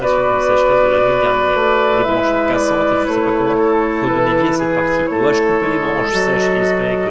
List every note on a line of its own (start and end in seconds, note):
0.00 1.53 B3
0.00 2.03 F#4
0.00 3.56 B4
0.00 2.03 D5
1.54 2.04 A3
2.03 3.07 G#3
2.03 6.10 E4
2.03 2.54 E5
2.54 3.05 D5
3.05 4.08 A3
3.05 4.07 C#5
3.58 4.58 A4
4.07 5.09 E3
4.07 5.06 B4
4.58 5.09 G#4
5.06 5.60 A3
5.06 7.10 A4
5.06 6.07 C#5
5.61 6.12 G#3
6.11 7.10 F#3
6.11 7.10 F#4
6.11 7.10 D#5